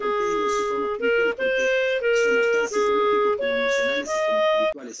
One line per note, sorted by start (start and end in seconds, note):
0.00 0.99 G#4
0.99 1.33 A#4
1.38 2.01 C5
2.01 2.68 A#4
2.70 3.38 G#4
3.38 4.05 C#5
4.06 4.73 D#5